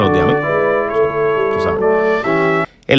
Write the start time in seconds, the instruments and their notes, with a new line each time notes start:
0.00 tuba D3, trombone F#4, horn A4, trumpet D5
0.42 tuba G#3, trombone E4, horn B4
0.88 tuba A3, horn A4, trumpet C#5
1.35 tuba G3
1.77 tuba F#3, trombone A3, trumpet D5
2.22 tuba E3, trombone C#4, horn G4, trumpet E5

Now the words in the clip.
los dé a mí. tú sabes. En